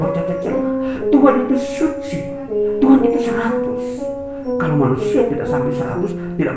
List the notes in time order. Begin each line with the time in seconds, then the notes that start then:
0.00 C#4
0.49 C4
1.00 G#3
1.49 C#4
2.48 G#3
2.99 A#3
3.47 B3
3.97 C#4
4.45 B3
4.98 G#3
5.18 A#3
5.44 B3
5.94 F3